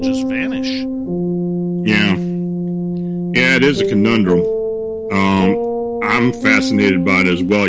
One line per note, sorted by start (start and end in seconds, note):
0.00 1.06 C4
1.06 3.74 F3
3.74 4.24 G3
4.24 5.31 A3
5.38 6.41 A#3
6.41 7.48 C4